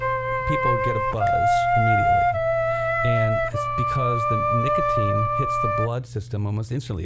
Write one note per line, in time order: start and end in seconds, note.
0.00 1.14 C5
1.19 2.32 F5
2.32 3.50 E5
3.52 5.87 D5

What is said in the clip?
people get a buzz immediately. And it's because the nicotine hits the blood system almost instantly.